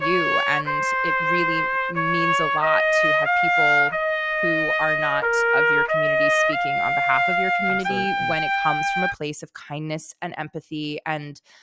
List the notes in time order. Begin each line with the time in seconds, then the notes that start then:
0.00 C#5
0.65 C5
1.94 C#5
2.61 D#5
3.25 F5
3.91 D#5
5.21 A#4
5.88 D#5
6.52 F5
7.83 G5